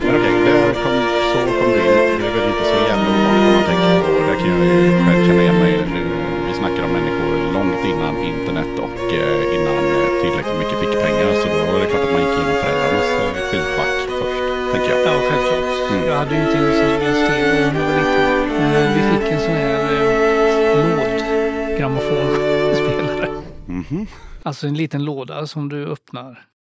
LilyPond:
<<
  \new Staff \with { instrumentName = "violin" } { \time 4/4 \tempo 4 = 82 ais'4 d''4 c''4 d''4 | dis''4 d''8 c''2~ c''8 | ais'1~ | ais'16 cis''2 dis''4.~ dis''16~ |
dis''16 f''2 fis''4 dis''8.~ | dis''2~ dis''16 e''4 fis''8.~ | fis''16 g''4 fis''4 e''4.~ e''16~ | e''2 d''2 | }
  \new Staff \with { instrumentName = "violin" } { \time 4/4 f'4 ais'4 c''4 ais'4~ | ais'2. a'4 | f'1~ | f'16 ais'2 c''4.~ c''16~ |
c''16 cis''2. b'8.~ | b'2~ b'16 a'4.~ a'16~ | a'16 g'4 a'2~ a'8.~ | a'1 | }
  \new Staff \with { instrumentName = "viola" } { \time 4/4 d'4 f'2. | dis'8 f'8 g'4 f'8. c'16 f'8 dis'8 | cis'1~ | cis'16 f'2 gis'4.~ gis'16~ |
gis'2~ gis'16 fis'4.~ fis'16~ | fis'2~ fis'16 e'4 d'8 cis'16~ | cis'16 d'2 cis'4.~ cis'16~ | cis'2 fis'2 | }
  \new Staff \with { instrumentName = "cello" } { \time 4/4 ais,4 ais4 a4 ais8 a8 | g4 f8 dis8 f2 | ais,1~ | ais,4~ ais,16 ais4 gis4.~ gis16~ |
gis16 cis'4 b4 ais4 b8.~ | b2~ b16 cis'4 d'8.~ | d'16 b4 a8 g8 a4.~ a16~ | a2 d2 | }
>>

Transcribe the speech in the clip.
Men okej, där kom, så kom du in. Det är väl inte så jävla ovanligt om man tänker på, där kan jag ju själv känna igen mig. Det, vi snackar om människor långt innan internet och eh, innan tillräckligt mycket fickpengar. Så då är det klart att man gick igenom föräldrarnas eh, skivback först, tänker jag. Ja, självklart. Mm. Jag hade ju inte ens en egen stereo när jag var liten. Eh, vi fick en sån här eh, lådgrammofonspelare. -hmm. Alltså en liten låda som du öppnar.